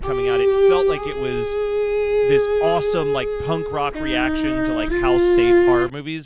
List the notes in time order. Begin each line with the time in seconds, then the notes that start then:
0.03 G4
0.97 G#4
3.94 D#4
4.90 F4